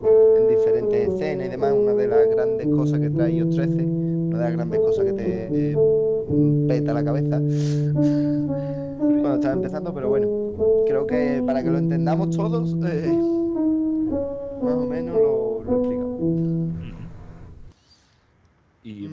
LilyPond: \new Staff \with { instrumentName = "tuba" } { \time 4/4 \tempo 4 = 115 a4. gis8 fis4 gis4 | a4 d4 e2~ | e4 a8 g8 fis8 d8 a4 | d2.~ d16 d'8.~ |
d'16 cis'4 d'4 fis4 gis8.~ | gis16 a4 b4 e4.~ e16~ | e4 e'4 dis'4 cis'4 | b4 a4 b4 e4 | }